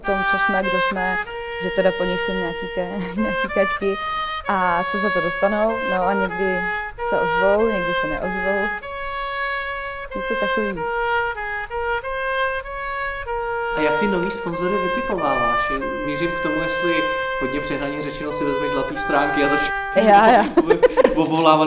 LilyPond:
\new Staff \with { instrumentName = "oboe" } { \time 4/4 \tempo 4 = 95 g'4 c''8 gis'8 ais'2~ | ais'4 c''8 d''8 dis''4 cis''4~ | cis''4 c''8 ais'8 gis'4 ais'4 | c''4 gis'4 cis''2 |
c''4 ais'4 gis'8 ais'8 c''4 | cis''4 ais'2 c''4 | d''4 c''2.~ | c''4 b'4 g'2 | }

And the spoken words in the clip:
tom, co jsme, kdo jsme, že teda po nich chcem nějaký, ka- nějaký kačky a co za to dostanou. No a někdy se ozvou, někdy se neozvou. Je to takový. A jak ty nový sponzory vytipováváš? Mířím k tomu, jestli hodně přehnaně řečeno si vezmeš zlatý stránky a začneš já, já. Obvolávat